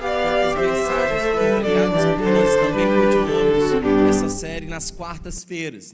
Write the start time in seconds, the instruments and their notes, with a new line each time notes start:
0.00 cello B3, viola G4, violin D5 F5
0.55 cello C4, violin C5 E5
0.85 cello B3
1.09 cello A3, viola A4
1.34 cello G3, violin B4
1.62 cello F#3, viola D4, violin A4 D5
1.91 cello E3, violin G4
2.17 cello F#3, violin A4
2.24 violin C5
2.47 cello D3
2.71 cello G3, violin G4 B4
3.27 cello D3, violin A4
3.59 violin F#4
3.70 viola C4
3.80 cello G2, viola B3, violin D4 G4